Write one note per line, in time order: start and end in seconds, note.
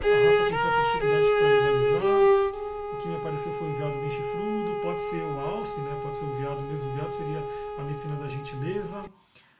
0.02 0.51 G#4
0.51 1.00 A#4
1.00 2.01 G#4
2.01 2.51 G4
2.51 9.07 G#4